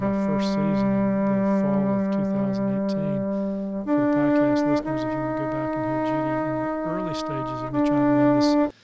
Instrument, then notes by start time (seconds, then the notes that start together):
bassoon
0.00 G3
3.84 D4
4.84 D#4
7.72 D4